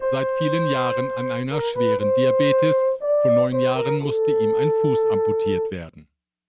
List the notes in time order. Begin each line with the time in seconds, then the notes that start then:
0.00 C5
1.50 A#4
1.75 B4
1.99 C5
3.00 D5
3.51 C5
3.75 A#4
4.01 A4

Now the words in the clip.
seit vielen Jahren an einer schweren Diabetes, vor neun Jahren musste ihm ein Fuß amputiert werden.